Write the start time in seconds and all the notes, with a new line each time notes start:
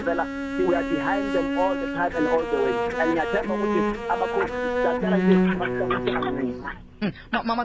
0.00 C#4
2.12 B3
2.38 A#3
2.91 B3
3.17 A#3
3.45 G#3
3.94 A#3
4.48 B3
5.00 F#3
5.55 B2